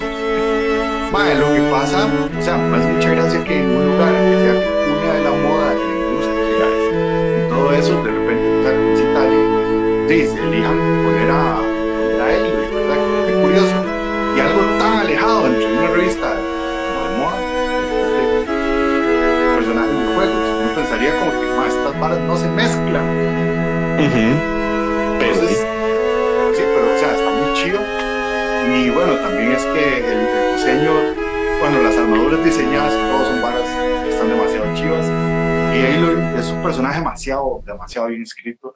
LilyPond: <<
  \new Staff \with { instrumentName = "violin" } { \time 4/4 \tempo 4 = 52 e''4 fis''4 e''4 d''4~ | d''4 cis''4 b'4 a'4~ | a'4 b'4 cis''4 d''4 | e''4 cis''4 fis''2 |
e''4 fis''2 e''4~ | e''2. fis''4 | gis''4 e''4 fis''4 gis''4 | fis''2 e''2 | }
  \new Staff \with { instrumentName = "violin" } { \time 4/4 a'2 gis'4 a'4 | b'4. a'4 gis'8 e'4~ | e'4 gis'4 a'2 | b'4 a'4 cis''4 b'8 a'8 |
gis'4 cis''4 b'8 fis'8 gis'4~ | gis'4 b'4 cis''4 c''8 cis''8 | dis''4. cis''8 b'8 a'8 gis'4 | cis''4 b'8 a'8 gis'2 | }
  \new Staff \with { instrumentName = "viola" } { \time 4/4 cis'4 d'8 cis'8 b4 fis'4 | e'2~ e'8 d'8 cis'4~ | cis'4 e'2 fis'4 | e'2. dis'4 |
e'2 dis'4 b4~ | b4 e'4 a'2 | gis'2 fis'4 e'4~ | e'4 dis'4 b2 | }
  \new Staff \with { instrumentName = "cello" } { \time 4/4 a4 d4 e4 fis4 | gis4 a4 e4 a,4~ | a,4 e4 a4 gis8 fis8 | gis4 a4 ais4 b4 |
cis'8 b8 a4 b4 e4~ | e4 gis4 a8 b8 cis'4 | c'4 cis'4 dis'4 e'4 | a4 b4 e2 | }
>>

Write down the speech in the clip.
Lo que pasa, o sea, me hace mucha gracia que en un lugar que sea cuna de la moda y la industria y y todo eso, de repente, o sea, como es Italia, sí, elijan poner a, poner a Aloy, ¿verdad? Que, qué curioso. Y algo tan alejado entre una revista como de modas, de repente, personajes de videojuegos. Uno pensaría como que, más estas varas no se mezclan. Pero sí. Pero sí, pero, o sea, está muy chido. Y bueno, también es que el, el diseño, bueno, las armaduras diseñadas y todo son varas que están demasiado chivas. Y Aloy es un personaje demasiado, demasiado bien escrito.